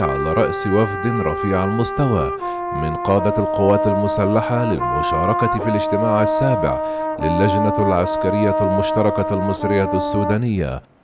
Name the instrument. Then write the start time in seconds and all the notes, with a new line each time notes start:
trombone
0.00 G4
2.40 F4
3.16 D#4
4.79 F4
5.60 D#4
7.18 D4
7.99 D#4
9.58 D4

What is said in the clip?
على رأس وفد رفيع المستوى من قادة القوات المسلحة للمشاركة في الاجتماع السابع للجنة العسكرية المشتركة المصرية السودانية.